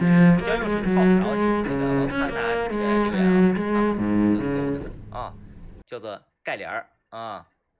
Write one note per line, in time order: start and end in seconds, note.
0.00 0.39 F3
0.39 0.60 A#3
0.62 0.83 G#3
0.85 1.22 F#3
1.22 1.65 G#3
1.67 2.10 C#3
2.10 2.29 C#4
2.29 2.70 A#3
2.70 3.12 G#3
3.13 3.55 F#3
3.55 3.98 G#3
3.98 4.38 G#2
4.38 4.80 C#3